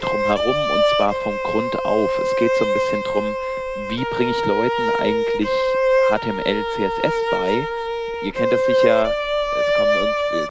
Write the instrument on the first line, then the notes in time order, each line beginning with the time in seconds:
violin
0.00 C5
0.35 D5
1.09 C5
3.97 A#4
5.43 C5
6.15 A#4
8.34 C5
9.04 D5